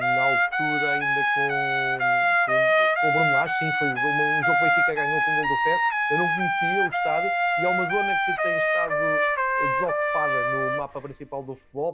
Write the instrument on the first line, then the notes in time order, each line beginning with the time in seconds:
trumpet
0.00 F5
0.51 F#5
1.00 G#5
1.49 F#5
1.99 F5
2.48 D#5
2.96 F5
3.45 F#5
3.95 G#5
4.42 F5
4.95 G#5
5.43 A#5
5.91 G#5
6.39 G5
6.91 F5
7.89 G5
8.37 D#5
8.89 D5
9.36 C5
9.87 D5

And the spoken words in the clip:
na altura ainda com, com, com o Bruno Lage, sim, foi um jogo que o Benfica ganhou com o gol do Ferro. Eu não conhecia o estádio e é uma zona que tem estado desocupada no mapa principal do futebol,